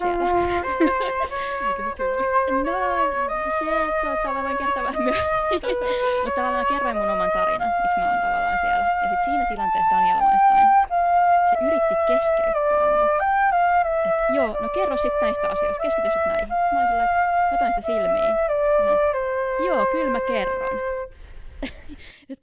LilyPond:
\new Staff \with { instrumentName = "flute" } { \time 4/4 \tempo 4 = 91 f'4 c''4 cis''4 c''4 | cis''4 dis''4. cis''4 dis''8~ | dis''8 b'4 cis''4 dis''4 f''8~ | f''2~ f''8 a''4 g''8~ |
g''8 f''4 e''4. d''4 | g''8 f''8 e''4 d''2 | e''4 f''2 e''4 | d''4 c''2. | }